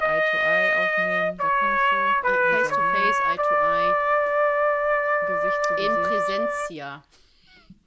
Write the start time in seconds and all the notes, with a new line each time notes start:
0.00 D#5
1.38 C#5
2.23 B4
2.69 C#5
3.37 D5